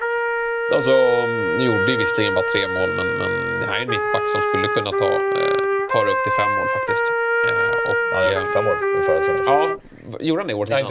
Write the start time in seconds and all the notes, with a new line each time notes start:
0.00 A#4
3.88 G#4
4.91 G4
5.88 C5
6.87 A#4
8.35 G#4
8.81 G4